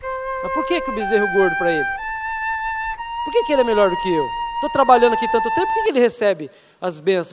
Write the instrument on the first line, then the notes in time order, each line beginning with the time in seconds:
flute
0.02 C5
0.99 G5
1.97 A5
2.96 A#5
4.91 A5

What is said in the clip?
mas por que, que o bezerro gordo para ele? Por que, que ele é melhor do que eu? Estou trabalhando aqui tanto tempo, por que, que ele recebe as bênçãos?